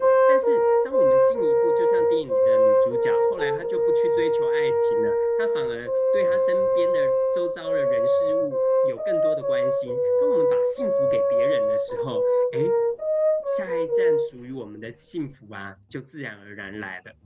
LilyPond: \new Staff \with { instrumentName = "horn" } { \time 4/4 \tempo 4 = 134 c''4 ais'4 c''4 ais'4~ | ais'4 c''4. ais'4 a'8 | ais'1~ | ais'4 c''2.~ |
c''4 cis''2 c''4 | dis''4 cis''4 b'2 | cis''2~ cis''8 b'16 ais'16 b'4 | ais'4 dis''4 cis''8 b'8 ais'4 | }